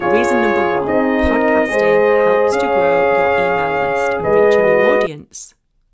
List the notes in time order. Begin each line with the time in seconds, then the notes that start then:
0.00 C#4 F4 G#4 C#5
0.84 C4 D#4 D#5
1.25 A#4
1.68 G#3 G#4 C5
2.51 C#4 C#5 F5
4.22 G#3 B4 D#5
4.63 F#4